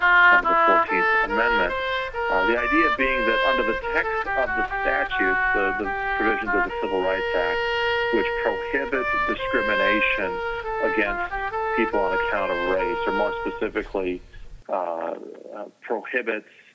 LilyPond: \new Staff \with { instrumentName = "oboe" } { \time 4/4 \tempo 4 = 141 f'4 e'4 a'4 ais'4 | c''4 ais'4 d''4 c''4~ | c''4 ais'8 a'8 g'8 fis'8 g'4 | fis'4.~ fis'16 g'4. f'8 ais'16~ |
ais'1~ | ais'4 d''4 c''2 | ais'4 a'4 f'8 g'8 a'4 | ais'4 c''4 ais'2 | }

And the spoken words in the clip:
under the 14th Amendment. Uh, the idea being that under the text of the statutes, the, the provisions of the Civil Rights Act, which prohibit discrimination against people on account of race, or more specifically, uh, uh prohibits,